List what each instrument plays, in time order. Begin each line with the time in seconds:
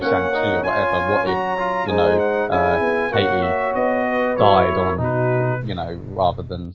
0.00 tuba A#3, trombone C#4, horn C#5, trumpet F#5
0.33 trombone D#4
0.62 tuba C#4, trombone F4, trumpet G#5
1.26 tuba F#3, trombone F#4, trumpet A#5
1.58 trombone F4
1.87 tuba G#3, trombone D#4, horn C5, trumpet G#5
2.18 trumpet F#5
2.49 tuba C#4, trombone E4, horn G#4, trumpet G#5
2.80 tuba B3
3.10 tuba A#3, trombone F#4, horn C#5, trumpet F#5
3.42 trumpet E5
3.74 tuba B3, trumpet D#5
4.08 horn B4
4.36 tuba F#3, trombone E4, trumpet C#5
4.71 horn A#4
4.97 tuba B2, trombone D#4, horn F#4, trumpet B4